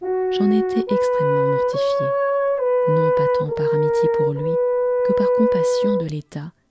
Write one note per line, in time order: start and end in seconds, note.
0.01 0.87 F#4
0.87 1.72 B4
1.72 2.58 C#5
2.58 3.45 B4
3.47 4.34 A#4
4.35 6.08 B4